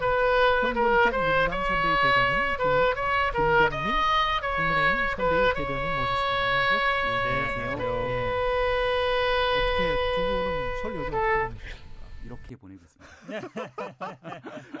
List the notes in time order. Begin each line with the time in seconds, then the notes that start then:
0.00 B4
0.74 A#4
1.11 C5
1.51 C#5
2.58 B4
2.95 C#5
3.33 A#4
3.71 D#5
4.41 C#5
5.18 B4
5.54 C#5
7.78 B4
11.12 A4